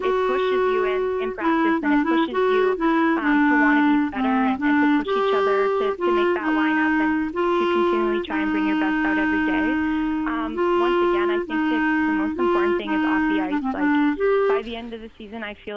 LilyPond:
\new Staff \with { instrumentName = "clarinet" } { \time 4/4 \tempo 4 = 131 fis'2. e'4 | d'8 e'8 fis'4 e'4 d'4~ | d'4 c'4 d'4 g'4~ | g'4 f'4 dis'2 |
f'2 dis'2~ | dis'2. f'4~ | f'4 dis'2 f'4 | dis'4. d'16 c'16 d'4 g'4 | }